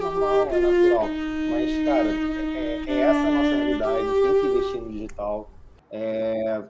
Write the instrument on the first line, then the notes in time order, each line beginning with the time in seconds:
viola
0.00 G4
0.51 F4
1.01 D#4
2.87 D4
3.83 G4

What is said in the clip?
normal, é natural, mas, cara, é, é essa a nossa realidade, tem que investir no digital, é,